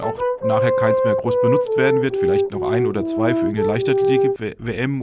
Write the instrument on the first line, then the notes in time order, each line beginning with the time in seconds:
horn
0.01 A4
0.18 B4
0.41 C5
1.24 B4
1.66 A4
2.09 G4
2.52 F#4
2.95 E4
3.54 A4
3.74 G4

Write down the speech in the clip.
auch nachher keins mehr groß benutzt werden wird, vielleicht noch ein oder zwei für irgendeine Leichtathletik-WM